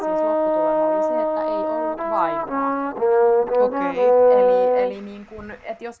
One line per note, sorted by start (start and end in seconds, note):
0.00 1.97 D#4
1.97 2.46 E4
2.46 2.96 C#4
2.97 3.46 A#3
3.48 3.71 B3
3.71 3.93 C#4
3.93 4.92 B3